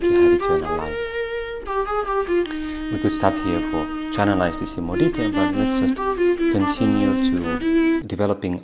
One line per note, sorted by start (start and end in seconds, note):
0.02 0.40 F4
0.40 0.60 G4
0.64 0.81 G#4
0.81 1.63 A#4
1.66 1.86 G4
1.86 2.06 G#4
2.06 2.26 G4
2.27 2.45 F4
2.45 4.92 D#4
4.92 5.13 F4
5.14 5.33 D#4
5.33 5.53 D4
5.53 5.94 C4
5.96 6.17 G4
6.17 6.37 F4
6.38 6.59 E4
6.60 6.76 D4
6.76 7.38 C4
7.43 7.60 B3
7.60 8.01 E4